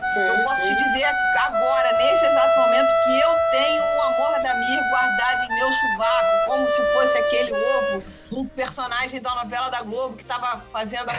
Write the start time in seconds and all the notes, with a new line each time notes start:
0.00 F#5
0.48 G5
1.01 F#5
1.51 E5
4.47 F#5
5.48 A5
5.99 E5
6.48 D5
7.49 C#5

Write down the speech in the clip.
Sim, eu posso sim. te dizer agora, nesse exato momento, que eu tenho uma Mordamir guardada em meu sovaco, como se fosse aquele ovo um personagem da novela da Globo que tava fazendo a